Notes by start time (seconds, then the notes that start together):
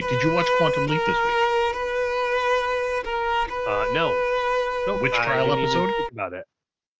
0.00 B4
0.87 A#4
1.73 B4
3.04 A#4
3.49 B4
5.23 A#4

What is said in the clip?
Did you watch Quantum Leap this week? Uh, no, nope. Which trial episode? Think about it.